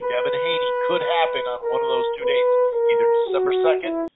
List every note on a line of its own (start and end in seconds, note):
0.00 1.62 B4
1.62 2.17 A#4
2.20 2.72 B4
2.72 3.26 A#4
3.26 3.81 F#4
3.83 4.08 E4